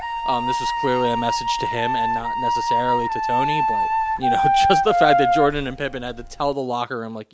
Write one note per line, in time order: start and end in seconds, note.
0.00 1.76 A#5
1.76 2.20 A5
2.22 3.08 A#5
3.08 4.19 A5
4.21 4.85 G5
4.85 5.51 F5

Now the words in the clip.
Um, this was clearly a message to him and not necessarily to Toni, but you know, just the fact that Jordan and Pippen had to tell the locker room like,